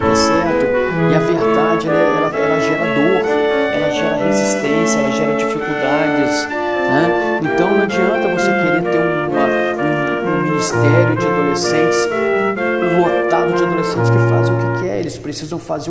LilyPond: <<
  \new Staff \with { instrumentName = "trumpet" } { \time 4/4 \tempo 4 = 129 a'4 b'2 cis''4 | d''4 e''2 fis''4~ | fis''4 e''2. | fis''2 a''2 |
g''4 f''8 g''8 f''4 d''4 | dis''4 d''4 c''4 ais'4 | c''4 d''4 e''4 f''8 e''8 | d''4 c''4 ais'2 | }
  \new Staff \with { instrumentName = "clarinet" } { \time 4/4 e'4. fis'8 gis'4 a'4 | gis'4 a'4 cis''4 d''4~ | d''8 cis''8 b'4 a'2~ | a'2 d''2 |
g'4 c''2 ais'4 | c''4 ais'4. a'8 f'4 | a'4 ais'2 c''4~ | c''8 ais'4 a'8 f'2 | }
  \new Staff \with { instrumentName = "horn" } { \time 4/4 cis'4 b4 e'2 | d'4 cis'8 e'8 a'2 | d'2 cis'2 | d'2 f'2 |
e'4 f'2.~ | f'2~ f'8. dis'16 d'4 | f'2 g'4 f'4~ | f'4.~ f'16 dis'16 cis'2 | }
  \new Staff \with { instrumentName = "double bass" } { \time 4/4 a4 gis4 e4 a4 | b4 cis'4 a4 d'8 cis'8 | b8 a8 g4 a2 | d'2~ d'8 c'8 ais8 a8 |
ais8 g8 a4 g8 f8 ais4 | a4 ais4 f4 ais,4 | f4 ais4 a8 g8 a4 | ais4 f4 ais,2 | }
>>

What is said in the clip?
que é certo. E a verdade, ela, ela, ela gera dor, ela gera resistência, ela gera dificuldades. Né? Então não adianta você querer ter uma, um, um ministério de adolescentes lotado de adolescentes que fazem o que quer, eles precisam fazer